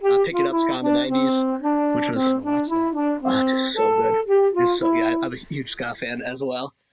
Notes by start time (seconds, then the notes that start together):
0.00 G4
0.30 F4
0.49 E4
0.80 D4
1.08 C4
1.60 D4
2.14 C4
2.43 D4
2.67 E4
2.93 D4
3.20 C4
3.74 A4
4.25 G4
4.52 F4
4.78 E4